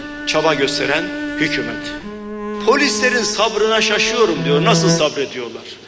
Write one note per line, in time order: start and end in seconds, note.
0.00 2.00 D4
2.02 3.35 G#3
3.35 4.35 A3
4.36 5.01 E3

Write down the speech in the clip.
çaba gösteren hükümet. Polislerin sabrına şaşıyorum diyor. Nasıl sabrediyorlar?